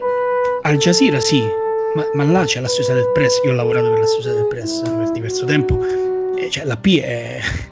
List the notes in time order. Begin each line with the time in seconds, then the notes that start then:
0.00 B4
0.65 A4
2.64 B4
3.59 A4
4.22 G#4
4.59 E4
5.21 F#4